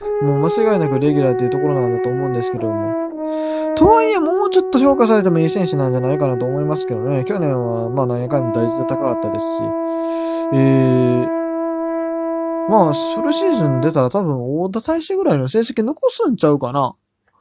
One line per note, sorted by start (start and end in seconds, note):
0.00 1.04 G#4
1.04 2.58 F#4
2.58 3.10 E4
3.10 4.12 D#4
4.12 8.26 F#4
8.26 13.95 E4